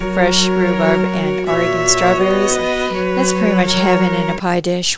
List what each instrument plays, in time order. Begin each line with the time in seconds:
0.00 cello F#3, viola F#4, violin A#4 C#5
1.46 cello A#2, violin C#5 E5
2.17 cello B3, violin D#5
2.54 violin B4
2.90 cello F#3, violin C#5
3.65 violin A#4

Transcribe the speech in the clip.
Fresh rhubarb and Oregon strawberries. Yeah. That's pretty much heaven in a pie dish.